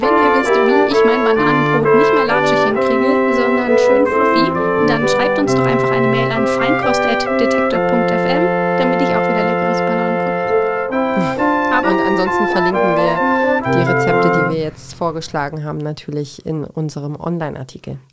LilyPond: <<
  \new Staff \with { instrumentName = "trumpet" } { \time 4/4 \tempo 4 = 132 d''2 cis''4 d''4 | c''4 d''4 e''2~ | e''4 c''4 d''2 | e''2~ e''8 f''8 g''4 |
e''4 f''2.~ | f''1 | g''4 a''4 ais''4 a''4 | g''8 a''16 ais''16 a''4 g''8 f''4. | }
  \new Staff \with { instrumentName = "horn" } { \time 4/4 a'4 g'4 a'2~ | a'4 g'2. | b'4 e'4 a'4 g'4~ | g'2 c''4 d''4 |
c''1~ | c''1~ | c''1 | d''4 c''4 ais'8 a'4. | }
  \new Staff \with { instrumentName = "trombone" } { \time 4/4 f'4 e'8 d'8 e'4 f'4 | e'4 d'4 c'2 | b4 c'2 b4 | c'2 g'2~ |
g'4 a'2.~ | a'1 | e'4 f'4 g'4 f'8 e'8 | f'4. d'8 e'4 c'4 | }
  \new Staff \with { instrumentName = "tuba" } { \time 4/4 d'8 c'8 ais4 a4 d4 | a4 b4 c'4. b8 | a8 gis8 a8 e8 f8 d8 g4 | c2 c'4 b4 |
c'4 f2.~ | f2. a4 | c'4 d'4 e'4 f'4 | ais4 c'4 c4 f4 | }
>>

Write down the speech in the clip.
Wenn ihr wisst, wie ich mein Bananenbrot nicht mehr latschig hinkriege, sondern schön fluffy, dann schreibt uns doch einfach eine Mail an feinkost.detektor.fm, damit ich auch wieder leckeres Bananenbrot essen kann. Aber Und ansonsten verlinken wir die Rezepte, die wir jetzt vorgeschlagen haben, natürlich in unserem Online-Artikel.